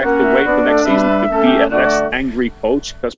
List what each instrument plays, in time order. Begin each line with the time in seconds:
0.00 bassoon A#3, clarinet C#4, oboe F#4, flute F#5
0.22 flute E5
0.44 bassoon B3, clarinet D4, flute D5
0.63 bassoon A3
0.84 bassoon G3, oboe B4, flute E5
1.29 bassoon A3, clarinet C#4, oboe A4
1.45 oboe G4
1.69 bassoon D3, clarinet A3, oboe F#4, flute D5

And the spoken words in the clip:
have to wait till next season to be a less angry coach because